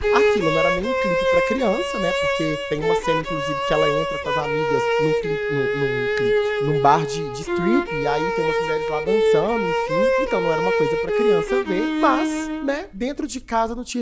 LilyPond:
\new Staff \with { instrumentName = "violin" } { \time 4/4 \tempo 4 = 149 gis'4 cis''4 c''2 | cis''2. a'8 b'8 | cis''2~ cis''8 b'8 ais'4~ | ais'4 gis'2.~ |
gis'2~ gis'8 f'4 ais'8~ | ais'2~ ais'8 a'4 ais'8~ | ais'8 c''4 ais'2 gis'8~ | gis'8 g'8 dis'2. | }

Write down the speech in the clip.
Aquilo não era nem um clipe para criança, né? Porque tem uma cena, inclusive, que ela entra com as amigas num clipe, num, num clipe, num bar de, de strip, e aí tem umas mulheres lá dançando, enfim. Então não era uma coisa para criança ver, mas, né, dentro de casa não tinha